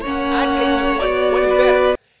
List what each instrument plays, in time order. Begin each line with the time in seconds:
0.00 cello A#3, viola C#4, violin C#5
0.06 violin F#5
0.99 cello B3, viola F#4, violin D5
1.49 violin B4